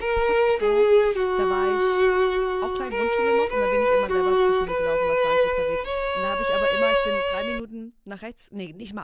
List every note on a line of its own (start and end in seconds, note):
0.00 0.59 A#4
0.59 1.15 G#4
1.15 2.90 F#4
2.90 3.49 A#4
3.49 4.08 B4
4.08 4.67 F#4
4.67 5.84 B4
5.84 7.60 C#5